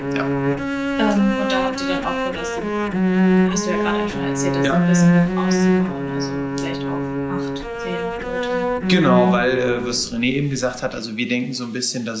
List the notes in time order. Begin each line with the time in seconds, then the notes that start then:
0.00 C#3
0.57 C#4
1.17 C4
1.74 C#4
2.03 C4
2.35 A#3
2.62 G#3
2.93 F#3
3.51 G#3
4.12 C#3
4.71 F3
5.27 F#3
5.87 C#3
7.61 A#3
8.22 B3
8.82 F#3
9.38 B2